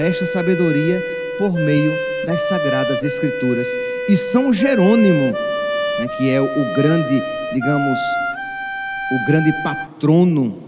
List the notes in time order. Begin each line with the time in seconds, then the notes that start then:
0.00 B4
1.53 C5
2.28 D5
3.01 B4
4.57 C5
5.32 D5
6.05 D#5
7.59 F5
8.34 G5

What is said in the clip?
esta sabedoria por meio das sagradas escrituras. E São Jerônimo, né, que é o grande, digamos, o grande patrono,